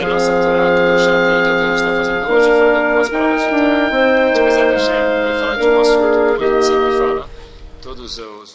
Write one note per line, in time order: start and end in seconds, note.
0.00 2.26 F3
0.00 2.26 C4
0.00 2.28 G#4
0.00 3.09 F5
2.26 3.09 A#3
2.26 3.09 D4
2.26 3.93 A#4
3.11 5.55 D#4
3.11 3.50 D#4
3.11 4.74 G5
3.50 3.90 D4
3.90 4.31 C4
3.90 5.56 C5
4.33 4.74 A#3
4.74 5.58 G#3
4.74 6.39 F5
5.55 6.38 A#3
5.55 6.37 D4
5.55 5.97 A#4
5.99 6.39 G#4
6.38 7.20 D#3
6.38 7.20 A#3
6.38 7.22 G4
6.38 7.22 D#5